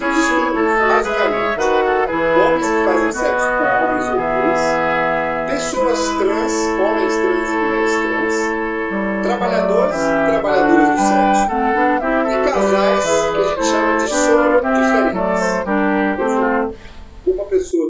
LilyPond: <<
  \new Staff \with { instrumentName = "flute" } { \time 4/4 \tempo 4 = 115 cis''4. dis''8 e''4 fis''4 | b'4 cis''4 dis''2 | e''2. b'4 | cis''1~ |
cis''2 d''4 e''4 | fis''4 g''4 fis''4 e''4 | d''4 e''8 d''8 c''4 d''4 | e''4 d''8 c''8 ais'4 c''4 | }
  \new Staff \with { instrumentName = "oboe" } { \time 4/4 gis'4 a'4 b'8 cis''8 b'8 a'8 | gis'4 a'8 gis'8 fis'2 | gis'2. b'4 | a'1~ |
a'2. g'4 | fis'4 b'4 a'4 g'8 a'8 | b'2 a'4 g'8 f'8 | g'4 a'4 g'4. f'8 | }
  \new Staff \with { instrumentName = "clarinet" } { \time 4/4 e'4. fis'8 gis'4 fis'4 | e'2 b2~ | b2. e'4~ | e'1~ |
e'2 a4 cis'4 | d'2 c'8 d'8 e'8 fis'8 | g'4 gis'4 e'4 d'4 | c'4 a4 d'4 c'4 | }
  \new Staff \with { instrumentName = "bassoon" } { \time 4/4 cis'8 b8 a4 gis4 dis4 | e4 a4 b4 b,4 | e2. gis4 | a1~ |
a4 g4 fis4 e4 | d4 g4 a8 b8 c'4 | g4 e4 a4 b4 | c'4 fis4 g4 a4 | }
>>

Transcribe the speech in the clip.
nos estudos. Basicamente, homens que fazem sexo com homens ou gays, pessoas trans, homens trans e mulheres trans, trabalhadores e trabalhadoras do sexo, e casais que a gente chama de soro diferentes. Quer dizer, uma pessoa